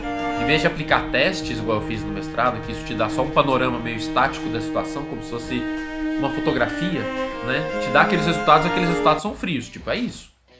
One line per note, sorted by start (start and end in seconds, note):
0.00 0.75 A#3
0.00 0.76 D4
0.00 6.94 A#4
0.00 0.76 F5
0.76 5.46 D#3
0.76 8.46 D#4
0.76 7.69 G5
5.47 6.58 D#4
6.58 6.93 D4
6.93 7.30 C4
6.93 8.48 C5
7.32 7.69 A#3
7.69 8.47 G#3
7.69 9.19 F5
8.46 9.19 A#3
8.46 9.19 D4
8.46 8.85 A#4
8.85 9.19 G#4